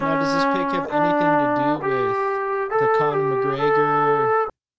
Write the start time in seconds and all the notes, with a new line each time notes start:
0.00 C#4
0.90 D4
1.82 G4
2.70 A4
3.12 G4
3.57 A4